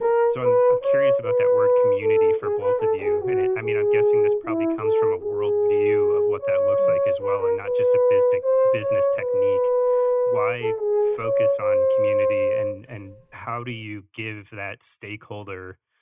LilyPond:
\new Staff \with { instrumentName = "horn" } { \time 4/4 \tempo 4 = 150 ais'4 b'4 cis''4 b'4~ | b'4 a'4 gis'8 b'8 a'8 gis'8 | fis'4 gis'2 e'4 | a'4 gis'2. |
cis''2 b'8 ais'8 b'4~ | b'4 c''4 cis''4 b'4~ | b'2~ b'8 a'8 gis'4 | cis''4 c''2. | }